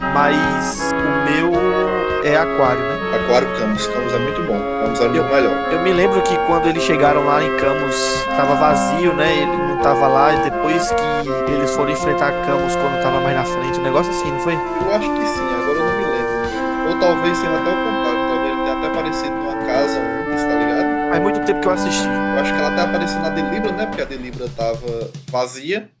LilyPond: <<
  \new Staff \with { instrumentName = "flute" } { \time 4/4 \tempo 4 = 80 gis'4 cis''4 dis''4 e''4 | dis''2 f''2 | g''4 e''2 f''4 | gis''4 g''4 f''4 e''4 |
f''2 a''2~ | a''4 g''2.~ | g''2. fis''4~ | fis''4 g''2. | }
  \new Staff \with { instrumentName = "oboe" } { \time 4/4 dis'4 gis'4 cis''8 c''8 cis''4~ | cis''4 c''4 cis''2~ | cis''4 c''2.~ | c''4 cis''4 c''8 cis''8 c''4~ |
c''1 | d''2 c''2~ | c''2 a'2~ | a'4 b'2. | }
  \new Staff \with { instrumentName = "clarinet" } { \time 4/4 c'4 cis'4 fis'4 gis'4 | a'4 gis'2. | ais'4 g'2 c'4 | f'4. e'8 f'8 ais'8 g'4 |
f'1~ | f'2 e'2~ | e'2. d'4~ | d'1 | }
  \new Staff \with { instrumentName = "bassoon" } { \time 4/4 fis4 e4 dis4 cis4 | fis4 gis4 cis4 cis'8 c'8 | ais4 c'2 gis8 g8 | f4 ais4 gis8 ais8 c'4 |
f2. f'8 e'8 | d'8 c'8 ais4 c'2~ | c'2 cis'4 d'4 | d4 g2. | }
>>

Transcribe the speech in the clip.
Mas o meu é Aquário, né? Aquário Camus. Camus é muito bom. Camus era o meu melhor. Eu me lembro que quando eles chegaram lá em Camus, tava vazio, né? Ele não tava lá. E depois que eles foram enfrentar Camus quando tava mais na frente, um negócio assim, não foi? Eu acho que sim, agora eu não me lembro mesmo. Ou talvez seja até o contrário. Talvez ele tenha até aparecido numa casa antes, tá ligado? Faz muito tempo que eu assisti. Eu acho que ela até apareceu na Delibra, né? Porque a Delibra tava vazia.